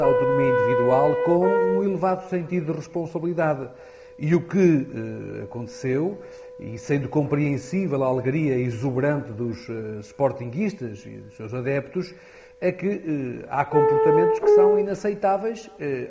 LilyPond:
\new Staff \with { instrumentName = "horn" } { \time 4/4 \tempo 4 = 129 b'2. ais'4 | b'1~ | b'1~ | b'1~ |
b'1~ | b'1~ | b'1~ | b'4. a'4. gis'4 | }